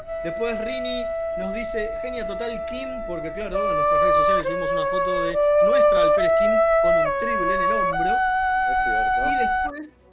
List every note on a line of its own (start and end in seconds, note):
0.00 3.53 E5
3.53 4.41 D5
4.44 5.32 C#5
5.32 6.17 D5
6.17 7.05 E5
7.05 7.92 C#5
7.92 9.68 F#5